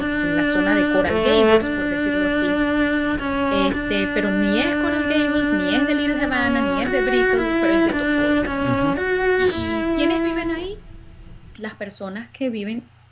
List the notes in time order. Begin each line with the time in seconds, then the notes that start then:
0.00 D4
1.08 A3
1.61 D4
3.19 C#4
3.72 D4
6.32 C#4
6.86 F#4
7.37 E4
7.92 D4
8.46 C#4
8.96 F#4
9.50 E4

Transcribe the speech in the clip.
en la zona de Coral Gables, por decirlo así este, pero ni es Coral Gables, ni es de Little Havana, ni es de Brickell, pero es de todo. ¿Y quiénes viven ahí? Las personas que viven